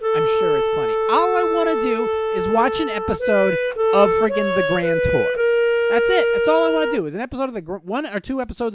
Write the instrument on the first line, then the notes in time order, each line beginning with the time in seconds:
clarinet
0.00 A4
3.19 B4
3.75 A4
4.28 C#5
4.82 B4
5.36 A#4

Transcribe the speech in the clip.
I'm sure it's plenty. All I want to do is watch an episode of friggin' the Grand Tour. That's it. That's all I want to do is an episode of the one or two episodes